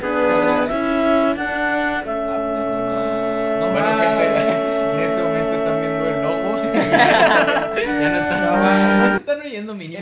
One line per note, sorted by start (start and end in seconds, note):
0.00 0.69 B3
0.00 0.69 D4
0.00 0.69 G#4
0.00 0.67 B4
0.67 1.35 C#4
0.67 1.36 E4
0.67 8.52 A4
0.67 1.35 E5
1.35 2.04 D4
1.35 2.04 F#5
2.04 7.83 A3
2.04 7.83 C#4
2.04 7.85 E5
7.84 9.18 D4
7.84 8.52 D4
7.84 8.53 F#5
8.52 9.18 G3
8.52 9.18 A#4
8.52 9.18 G5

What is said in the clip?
Esa va a ser la. fin, ese de fin. Ah, pues ya nos No acabamos. ma- no bueno, ma- gente, en este momento están viendo el logo. ya, ya no están. No No, se están oyendo mínimo.